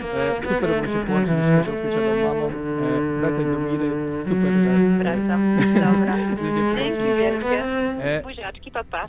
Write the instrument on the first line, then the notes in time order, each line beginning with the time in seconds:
cello
0.00 A#3
0.45 B3
0.62 A3
0.85 G#3
1.06 F#3
1.27 E3
1.65 A3
2.52 D3
4.25 F#3
5.13 G3
6.36 G#3
6.79 A3
7.41 B3
7.58 C4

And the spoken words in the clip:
E, super było się połączyć ze świeżo upieczoną mamą. E, wracaj do Miry. Super, że, e, Wracam. Dobra. że się Dzięki połączyliśmy. wielkie. E, Buziaczki, papa.